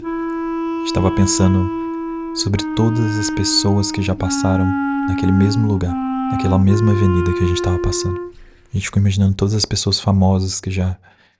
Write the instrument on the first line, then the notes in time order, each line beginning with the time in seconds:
clarinet
0.00 E4
2.52 D#4
4.16 C#4
5.82 C4
6.64 F4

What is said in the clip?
A gente tava pensando sobre todas as pessoas que já passaram naquele mesmo lugar, naquela mesma avenida que a gente tava passando. A gente ficou imaginando todas as pessoas famosas que já,